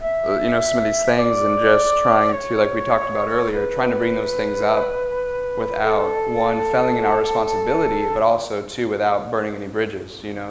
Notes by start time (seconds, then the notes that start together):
0.00 E5
1.17 D5
2.32 C#5
3.51 B4
5.83 A4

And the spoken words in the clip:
you know, some of these things and just trying to, like we talked about earlier, trying to bring those things up without one failing in our responsibility, but also two without burning any bridges, you know.